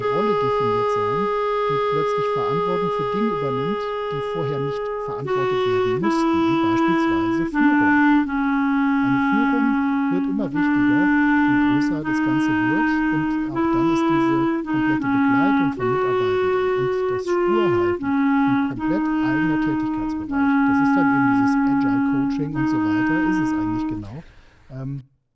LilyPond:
\new Staff \with { instrumentName = "clarinet" } { \time 4/4 \tempo 4 = 80 gis'1~ | gis'2. fis'4 | e'2 d'4 cis'4~ | cis'2 d'2 |
dis'2 e'4. dis'8 | cis'4 fis'2 f'4 | cis'4 dis'2 cis'4~ | cis'2 dis'2 | }